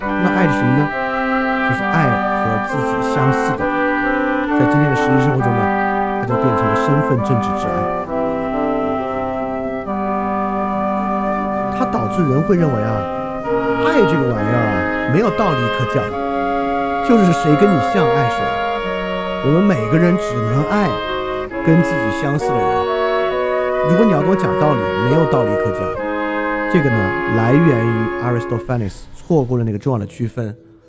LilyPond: <<
  \new Staff \with { instrumentName = "flute" } { \time 4/4 \tempo 4 = 67 b'4 e''4 d''4 c''4 | b'4 a'4 g'4 c''4 | d''4 e''2 d''4~ | d''2 dis''2~ |
dis''2 f''2~ | f''4 dis''2. | cis''4 fis''8 e''8 dis''4 cis''4 | dis''4 c''4 cis''2 | }
  \new Staff \with { instrumentName = "oboe" } { \time 4/4 g'2.~ g'8 fis'8 | g'4 fis'4 g'4 e'4 | g'1~ | g'2. ais'4 |
gis'4 c''4 cis''2~ | cis''2. c''4 | gis'4 cis''4. b'8 ais'4~ | ais'4 gis'2. | }
  \new Staff \with { instrumentName = "clarinet" } { \time 4/4 d'4 c'4 b4 c'4 | d'4. c'8 b4 c'4 | b4 c'2 b4~ | b2 c'4 cis'4 |
dis'4 gis'2. | ais'2 gis'4. fis'8 | e'4 fis'2.~ | fis'4 dis'4 f'2 | }
  \new Staff \with { instrumentName = "bassoon" } { \time 4/4 g4 c'4 g4 a4 | b8 c'8 d'8 d8 g4 a4 | g8 f8 e8 d8 c4 g4~ | g2 c'4 ais4 |
c'4 gis4 cis'4. c'8 | ais8 gis8 fis4 gis4 gis,4 | cis4 ais4 b4 fis4 | dis4 gis4 cis2 | }
>>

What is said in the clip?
那爱是什么呢？就是爱和自己相似的。在今天的实际生活中呢，它就变成了身份政治之爱。它导致人会认为啊，爱这个玩意儿啊，没有道理可讲，就是谁跟你像爱谁。我们每个人只能爱跟自己相似的人。如果你要跟我讲道理，没有道理可讲。这个呢，来源于 Aristophanes 错过了那个重要的区分，